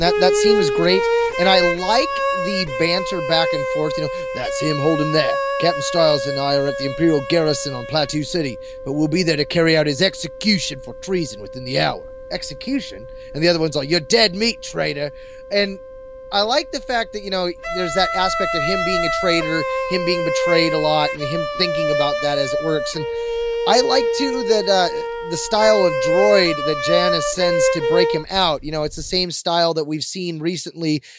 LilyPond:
\new Staff \with { instrumentName = "violin" } { \time 4/4 \tempo 4 = 68 gis'4 ais'8 c''8 cis''4 c''4~ | c''4 cis''2.~ | cis''4~ cis''16 c''2~ c''8.~ | c''1~ |
c''1 | e''2 c''2 | d''2 ais'2~ | ais'4 c''4 d''4 c''8 ais'8 | }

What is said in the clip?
That that scene was great, and I like the banter back and forth. You know, that's him. Hold him there. Captain Styles and I are at the Imperial garrison on Plateau City, but we'll be there to carry out his execution for treason within the hour. Execution, and the other one's like, "You're dead meat, traitor." And I like the fact that you know there's that aspect of him being a traitor, him being betrayed a lot, and him thinking about that as it works. And I like too that uh, the style of droid that Janus sends to break him out. You know, it's the same style that we've seen recently